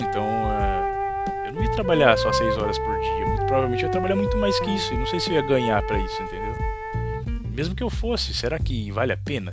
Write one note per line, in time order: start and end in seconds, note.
0.00 1.54 G4
1.54 1.80 A4
1.82 2.06 B4
2.06 2.57 C5
2.62 3.37 A4
3.37 3.60 G4
3.60 4.12 F#4
4.13 4.65 B4
4.65 7.23 A4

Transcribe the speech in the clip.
Então, uh, eu não ia trabalhar só seis horas por dia. Muito provavelmente eu ia trabalhar muito mais que isso. E não sei se eu ia ganhar para isso, entendeu? Mesmo que eu fosse, será que vale a pena?